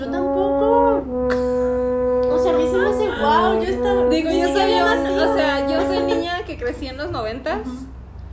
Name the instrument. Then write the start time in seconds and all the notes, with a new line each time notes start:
horn
0.00 C#4
1.03 B3
3.16 A3
3.66 B3
4.20 C#4